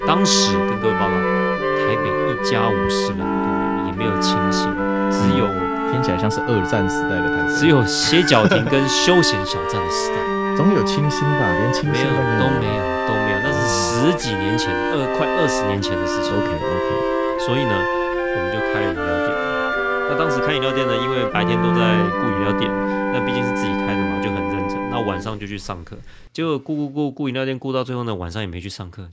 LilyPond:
<<
  \new Staff \with { instrumentName = "oboe" } { \time 4/4 \tempo 4 = 76 d''1 | a'4 d''4 e''2 | fis''2. a''4 | ais''2 a''4 g''4 |
a''2 g''4 a''4 | ais''2 a''4 g''4 | f''2 e''4 d''4~ | d''4 g''2. | }
  \new Staff \with { instrumentName = "saxophone" } { \time 4/4 b'4 a'8 b'8 c''4 b'4 | e'4 a'4 b'4 a'4~ | a'2. d''4~ | d''2~ d''8 c''8 ais'4 |
dis''4 d''4 ais'4 dis''4 | d''4 c''2. | d''2 c''4 a'4 | b'1 | }
  \new Staff \with { instrumentName = "clarinet" } { \time 4/4 g'4 a'4 g'8 fis'8 g'4 | cis'4 d'2 cis'4 | d'2. fis'4 | g'2 fis'4 g'4~ |
g'4 f'4 dis'8 f'8 g'4 | f'4 g'4 f'4. g'8 | a'4 g'2 f'4 | d'1 | }
  \new Staff \with { instrumentName = "cello" } { \time 4/4 g4 fis4 d4 g4~ | g4 fis4 g4 a4 | d2. d'4 | ais8 a8 g4 d'4 dis'8 d'8 |
c'4 ais4 dis'8 d'8 c'4 | d'4 e'4 f'4. e'8 | d'8 c'8 b4 c'4 f4 | g1 | }
>>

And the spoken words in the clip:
当时跟各位报告，台北一家五十兰都没有，也没有清新，只有、嗯、听起来像是二战时代的台北，只有歇脚亭跟休闲小站的时代。总有清新吧？连清新都没有，都没有，都没有。那是十几年前的，二、哦、快二十年前的事情。OK OK，所以呢，我们就开了饮料店了。那当时开饮料店呢，因为白天都在顾饮料店，那毕竟是自己开的嘛，就很认真。那晚上就去上课，结果顾顾顾顾饮料店顾到最后呢，晚上也没去上课。